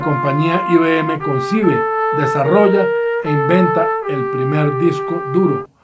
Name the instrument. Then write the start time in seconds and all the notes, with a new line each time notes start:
trombone
0.00 F4
1.20 G4
1.61 A4
2.42 A#4
3.24 A4
4.02 G4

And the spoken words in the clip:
compañía IBM concibe, desarrolla e inventa el primer disco duro